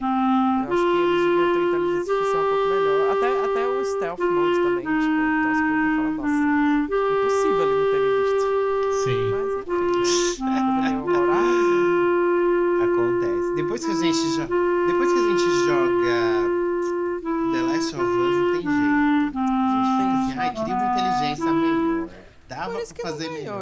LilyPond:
\new Staff \with { instrumentName = "clarinet" } { \time 4/4 \tempo 4 = 87 c'4 f'2 g'4~ | g'2 f'4 dis'4~ | dis'4 d'4 g'2~ | g'2 f'4 c'4 |
f'1 | e'4 f'2.~ | f'4 e'4 f'4 d'4 | c'4. b16 a16 b4 e'4 | }